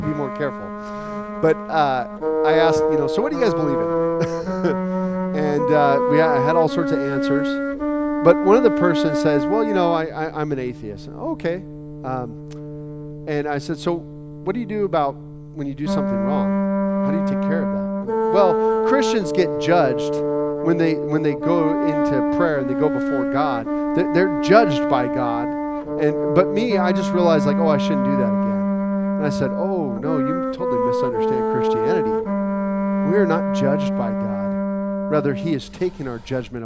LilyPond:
\new Staff \with { instrumentName = "bassoon" } { \time 4/4 \tempo 4 = 54 gis2 dis4 e4 | fis4 b4 cis'4 d'4~ | d'4 d2.~ | d2~ d16 g4.~ g16~ |
g16 a4 d2 d'8.~ | d'16 cis'4 d'2 d8. | g2. c'8 b8 | a4 g2. | }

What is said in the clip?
be more careful. But uh, I asked, you know, so what do you guys believe in? and uh, we I had all sorts of answers. But one of the persons says, well, you know, I, I, am an atheist. Okay. Um, and I said, so what do you do about when you do something wrong? How do you take care of that? Well, Christians get judged when they when they go into prayer and they go before God. They're judged by God. And but me, I just realized like, oh, I shouldn't do that again. And I said, oh no, you totally misunderstand Christianity. We are not judged by God. Rather, He has taken our judgment